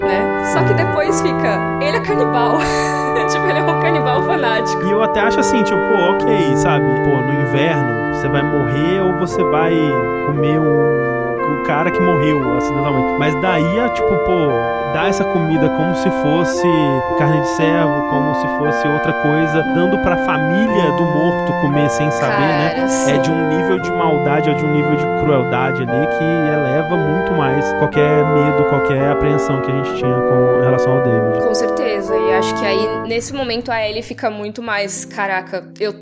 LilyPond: <<
  \new Staff \with { instrumentName = "trumpet" } { \time 4/4 \tempo 4 = 58 b'4 cis''4 d''2~ | d''4 ais'4 a'2~ | a'4 c''4 d''4 c''4 | f''2 g''2 |
a''2 g''2 | a''4 g''2 f''4~ | f''4 g''2 f''4 | e''4 d''2 cis''4 | }
  \new Staff \with { instrumentName = "horn" } { \time 4/4 g'2 a'2~ | a'4. g'4. f'4~ | f'1 | a'4 d''2 c''4~ |
c''4 d''2 c''4~ | c''4 d''4 c''8 ais'8 a'4~ | a'4 d''4 ais'4 a'4 | g'8 fis'4. e'2 | }
  \new Staff \with { instrumentName = "trombone" } { \time 4/4 d'4 e'4 fis'2 | d'1~ | d'4 c'4 ais4 c'4 | f'2. e'4 |
f'2. e'4 | f'2 e'4 f'4~ | f'2 e'8 d'8 c'4 | cis'4 b2 a4 | }
  \new Staff \with { instrumentName = "tuba" } { \time 4/4 g8 fis8 e4 d2 | fis4 g4 d2~ | d4 a4 ais4. a8 | d'8 c'8 ais8 a8 ais8 g8 c'4 |
f'8 e'8 d'8 c'8 ais4 c'4 | f4 ais4 c'4 f4~ | f4 ais4 g4 a4 | ais4 b4 gis4 a4 | }
>>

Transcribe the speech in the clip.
né? Só que É. depois fica, ele é canibal. tipo, ele é um canibal fanático. E eu até acho assim, tipo, pô, ok, sabe? Pô, no inverno, você vai morrer ou você vai comer um, um cara que morreu acidentalmente. Mas daí é, tipo, pô, dar essa comida como se fosse carne de servo, como se fosse outra coisa, dando pra família do morto comer sem saber, né? Cara, É sim. de um nível de maldade, é de um nível de crueldade ali que eleva muito mais qualquer medo, qualquer apreensão que a gente tinha com em relação ao David. Com certeza, e acho que aí, nesse momento, a Ellie fica muito mais, caraca, eu